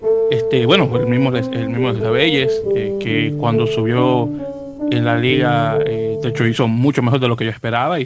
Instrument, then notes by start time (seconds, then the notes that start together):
tuba
0.02 A3
0.91 B3
1.33 C4
1.75 G3
1.98 A3
2.19 A#3
2.40 A3
2.64 G3
3.07 D3
3.50 A3
3.94 D4
4.37 C#4
4.79 D4
5.27 D3
5.70 A3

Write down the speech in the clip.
este, bueno, el mismo, el mismo de Sabelles, eh, que cuando subió en la liga, eh, de hecho hizo mucho mejor de lo que yo esperaba y